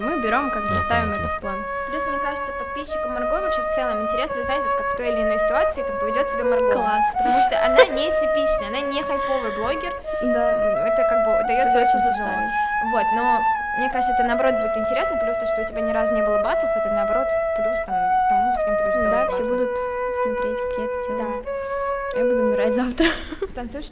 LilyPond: \new Staff \with { instrumentName = "flute" } { \time 4/4 \tempo 4 = 84 dis''2 cis''2 | dis''2 cis''4 dis''4 | cis''4 b'8 gis''8 fis''8 e''8 dis''4 | cis''2 dis''4 e''4 |
fis''4 gis''4 a''4 gis''8 fis''8 | e''2 dis''4 e''4~ | e''4 fis''4 dis''4 b'4~ | b'2 cis''4 b'4 | }